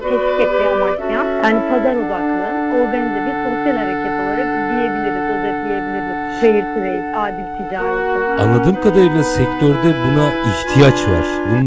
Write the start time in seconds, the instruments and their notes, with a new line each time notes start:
0.00 bassoon B3, clarinet F#4, oboe B4, flute D5
0.47 clarinet G4
0.97 bassoon C#4, clarinet F#4, oboe A4, flute E5
1.48 clarinet E4
1.93 clarinet D4, bassoon D4, flute F#5
2.94 bassoon D3
7.74 bassoon A#3, oboe F#4, clarinet F#4
8.25 clarinet C#4
8.72 bassoon B3, clarinet D#4, oboe B4
9.67 bassoon E4, clarinet E4, flute G#5
10.63 bassoon D4, clarinet F4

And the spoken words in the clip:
teşvik etmeyi amaçlayan yani pazar odaklı organize bir sosyal hareket olarak diyebiliriz, özetleyebiliriz. Fair trade, adil ticareti. Anladığım kadarıyla sektörde buna ihtiyaç var. Bunun